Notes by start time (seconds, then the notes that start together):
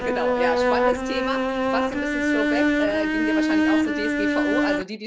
0.00 B3
0.95 C4
1.93 D4
2.90 D#4
3.85 D4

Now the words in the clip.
Genau. Ja, spannendes Thema. Was so ein bisschen Throwback, äh, ging dir wahrscheinlich auch so DSGVO, also die, die